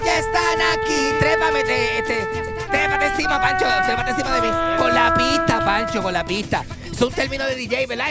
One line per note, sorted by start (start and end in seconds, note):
0.00 2.67 A4
2.67 3.21 G4
3.22 4.28 F#4
4.28 6.42 E4